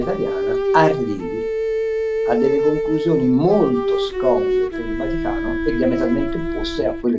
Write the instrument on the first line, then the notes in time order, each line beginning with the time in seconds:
viola
0.01 G4
1.19 A4
3.50 G4
4.11 F#4
4.71 E4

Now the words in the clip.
italiana arrivi a delle conclusioni molto scomode per il Vaticano e diametralmente opposte a quelle